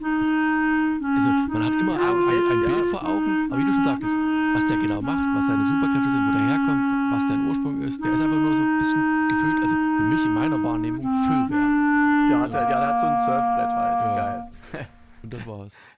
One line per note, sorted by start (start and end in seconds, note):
0.00 0.99 D#4
0.99 1.47 C#4
1.47 1.95 D#4
1.95 2.95 F4
3.01 3.48 D#4
3.48 3.98 C#4
3.99 4.99 D#4
4.99 7.98 C#4
7.98 10.98 D#4
10.99 11.48 C4
11.48 12.48 D4
12.49 14.49 A#3